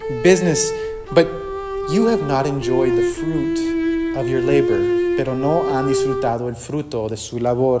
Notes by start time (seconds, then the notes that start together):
0.00 A4
1.07 G4
2.61 F4
3.16 E4
4.19 F4
5.25 G4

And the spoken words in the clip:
business, but you have not enjoyed the fruit of your labor pero no han disfrutado el fruto de su labor.